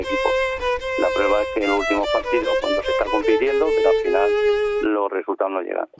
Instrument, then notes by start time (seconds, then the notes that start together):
violin
0.03 C5
0.59 B4
0.79 C5
1.61 F5
1.79 E5
2.03 D5
2.23 B4
2.43 C5
2.62 D5
2.83 C5
3.06 B4
3.22 A4
3.47 G#4
3.64 A4
4.04 G#4